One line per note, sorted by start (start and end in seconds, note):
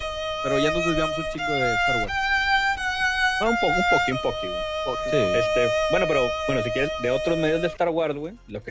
0.00 1.37 D#5
1.37 2.06 F5
2.08 2.76 G5
2.76 3.45 F#5
3.45 4.11 F5
4.11 7.73 D#5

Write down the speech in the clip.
Pero ya nos desviamos un chingo de Star Wars. Ah, un poco, un poqui, un poqui, güey. Sí. Este, bueno, pero bueno, si quieres, de otros medios de Star Wars, güey, los que